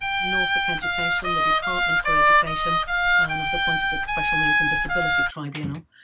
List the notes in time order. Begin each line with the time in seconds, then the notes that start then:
0.01 G5
0.82 F5
1.23 D#5
1.61 F5
2.04 D5
2.45 D#5
2.87 F5
3.28 G5
4.07 G#5
4.88 F5